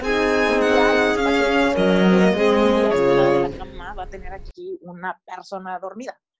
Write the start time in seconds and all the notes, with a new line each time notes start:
0.00 C4 D#4 G#4 G#5
0.61 F#5
1.15 C#4 F5
1.73 F#3 A#4 D#5
2.08 C4
2.21 A#3
2.33 G#3 C4 G#4
2.90 C#3 F4 C#5